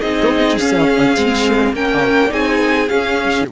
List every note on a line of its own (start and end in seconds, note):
0.00 0.60 C4
0.00 0.59 D#4
0.00 1.73 G#4
0.00 0.58 D#5
0.59 1.16 C#4
0.59 1.74 F5
1.16 1.72 G#3
1.16 1.74 C4
1.72 2.30 A#3
1.72 2.29 C#4
1.72 2.32 A#4
1.72 2.32 G5
2.29 2.89 C4
2.29 2.86 D#4
2.29 3.45 G#4
2.29 2.88 G#5
2.88 3.45 C#4
2.88 3.45 F5